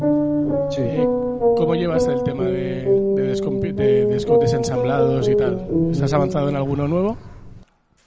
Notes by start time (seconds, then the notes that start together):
0.00 D4
0.48 C#4
0.96 B3
1.40 A#3
1.92 B3
2.37 F#3
2.84 G3
3.76 G#3
4.28 A#3
4.73 B3
4.96 A#3
5.20 G#3
5.44 F#3
5.71 E3
5.94 C#3
6.15 F#3